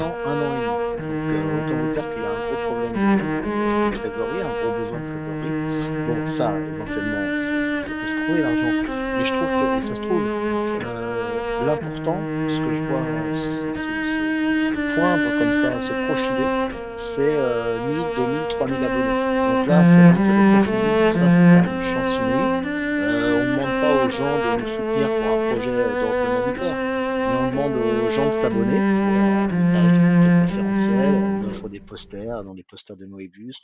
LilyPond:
\new Staff \with { instrumentName = "cello" } { \time 4/4 \tempo 4 = 61 ais4 dis4 ais4 g16 dis16 gis8 | ais4 dis2 d'4 | dis'4 c'4 gis4 ais4 | dis2 dis'4 d'4 |
c'4 ais2 c'4 | f8 g8 a8 f8 c'4 d'4 | c'8 ais8 a4 b4 c'4 | a4 g4 f4 g4 | }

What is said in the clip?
an, un an et demi. Donc euh, autant vous dire qu'il y a un gros problème de, trésorerie, un gros besoin de trésorerie. Bon, ça, éventuellement, ça, peut se trouver l'argent, mais je trouve que, et ça se trouve, euh, l'important, ce que je vois se, poindre comme ça, se profiler, c'est euh, 1000, 2000, 3000 abonnés. Donc là, c'est vrai que le crowdfunding, pour ça, c'est quand même une chance inouïe. Euh, on ne demande pas aux gens de nous soutenir pour un projet d'ordre humanitaire, mais on demande aux gens de s'abonner. Bon, à des tarifs plutôt préférentiels. On offre des posters, dans des posters de Moebius.